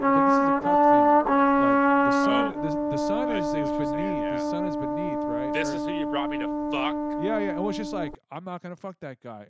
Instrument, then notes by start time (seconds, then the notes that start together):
trombone
0.00 C#4
0.62 D4
1.27 C#4
2.51 D4